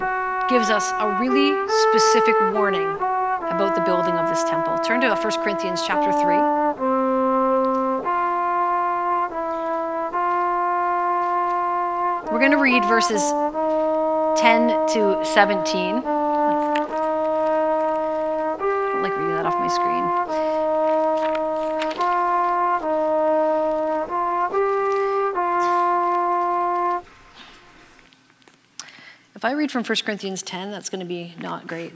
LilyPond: \new Staff \with { instrumentName = "trombone" } { \time 4/4 \tempo 4 = 71 fis'4. g'8 a'4 g'8 fis'8 | e'2. d'4 | c'4. f'4. e'4 | f'2~ f'8 dis'8 f'8 d'8 |
dis'2. d'4 | dis'2 g'4 f'4 | dis'2 f'4 dis'4~ | dis'8 f'8 g'4 f'2 | }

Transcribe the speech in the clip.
gives us a really specific warning about the building of this temple. Turn to 1 Corinthians chapter 3. We're going to read verses 10 to 17. I don't like reading that off my screen. If I read from 1 Corinthians 10, that's going to be not great.